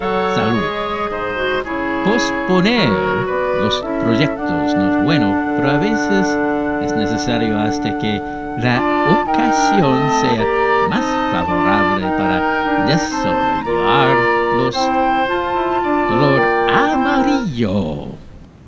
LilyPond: <<
  \new Staff \with { instrumentName = "flute" } { \time 4/4 \tempo 4 = 110 fis''4 dis''2 cis''4~ | cis''2 d''4 e''4 | fis''1~ | fis''1 |
a''4 g''4 a''4 ais''4 | a''2 g''2 | a''4 ais''2 g''4 | a''2 g''2 | }
  \new Staff \with { instrumentName = "oboe" } { \time 4/4 cis''2 c''4 gis'4~ | gis'4 ais'4 b'4 a'4~ | a'1~ | a'1 |
d''4 ais'4 dis''4 d''4 | dis''4 d''4 ais'2 | c''4 d''2 c''4~ | c''4 d''2 c''8 ais'8 | }
  \new Staff \with { instrumentName = "clarinet" } { \time 4/4 a'4 gis'4. fis'8 e'4~ | e'4 fis'2 e'4 | d'1~ | d'1 |
f'4 dis'8 d'8 c'4 g'4 | dis'4 f'4 dis'2~ | dis'4 f'2 e'4 | f'2. e'4 | }
  \new Staff \with { instrumentName = "bassoon" } { \time 4/4 fis4 gis4 gis,4 cis4~ | cis4 fis4 b4 cis'4 | d'2 d2~ | d1 |
d'4 dis'4 a4 ais4 | c'4 d'4 dis'4~ dis'16 d'8. | c'4 ais2 c'4 | f'8 e'8 d'8 c'8 ais4 c'4 | }
>>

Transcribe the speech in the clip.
salud. Posponer los proyectos no es bueno, pero a veces es necesario hasta que la ocasión sea más favorable para desarrollarlos color amarillo.